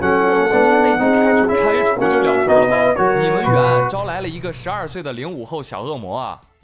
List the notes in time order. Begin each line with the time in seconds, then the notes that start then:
0.00 F#3 C#4 A4 F#5
0.50 B3 D4
0.98 C4 D#4 G#4
1.47 C#4 E4 E5
1.96 A#3 C#4 F#4 F#5
2.25 E5
2.47 B3 D#4 D#5
2.70 E4 B4
2.95 F#3 F#4 A#4 C#5
3.44 B2 B4